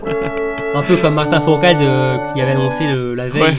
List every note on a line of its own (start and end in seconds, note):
0.00 1.18 A3
0.00 1.20 C#4
0.00 2.36 A4
0.00 1.17 E5
1.17 1.79 D3
1.17 2.94 D4
1.17 2.35 F#5
1.80 2.08 D4
2.08 2.37 C#4
2.36 2.94 B3
2.36 2.94 B4
2.36 2.94 G#5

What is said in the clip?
Un peu comme Martin Fourcade euh, qui avait annoncé le- la veille Ouais.